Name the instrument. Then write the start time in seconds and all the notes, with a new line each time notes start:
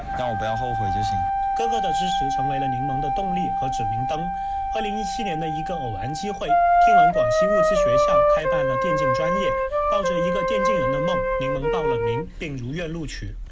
flute
0.00 G5
6.47 F5
7.12 D#5
7.75 D5
8.43 C5
9.70 D5
10.02 C5
11.61 A#4